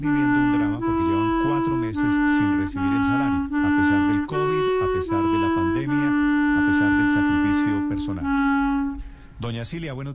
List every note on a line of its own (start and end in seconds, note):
0.00 0.78 D4
0.78 1.92 E4
1.92 2.70 D4
2.72 3.49 C#4
3.49 4.26 D4
4.30 5.05 F#4
5.05 5.83 E4
5.84 8.17 D4
8.18 8.96 C#4